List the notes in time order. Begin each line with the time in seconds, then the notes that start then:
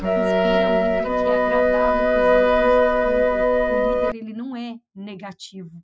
0.00 F#3 F#4 A#4 E5
1.03 B3 B4 D#5